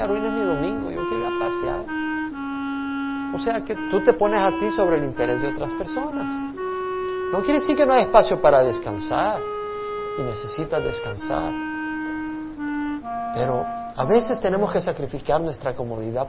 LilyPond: \new Staff \with { instrumentName = "clarinet" } { \time 4/4 \tempo 4 = 129 cis'2 f'2 | dis'4 cis'2. | dis'4 e'2 dis'4 | e'8 dis'8 cis'4 fis'2~ |
fis'2~ fis'8 f'8 dis'4 | gis'2. ais'4 | dis'2. d'4 | ais2 a4 f4 | }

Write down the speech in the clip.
arruines mi domingo, yo quiero ir a pasear. O sea que tú te pones a ti sobre el interés de otras personas. No quiere decir que no hay espacio para descansar y necesitas descansar. Pero a veces tenemos que sacrificar nuestra comodidad